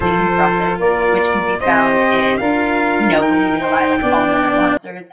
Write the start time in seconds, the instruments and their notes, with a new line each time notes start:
0.00 tuba F3, cello F4, saxophone A4, trumpet C5
0.79 tuba A#3, saxophone A#4, trumpet D5
1.59 tuba C4, cello G4, saxophone C5, trumpet D#5
2.37 tuba D4, cello F4, saxophone A#4, trumpet F5
3.18 tuba D#4, cello D#4, trumpet G5
3.59 saxophone C5
4.00 tuba B3, cello D4, saxophone D5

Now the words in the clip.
dating process, which could be found in, you know, believing a lie like all men are monsters,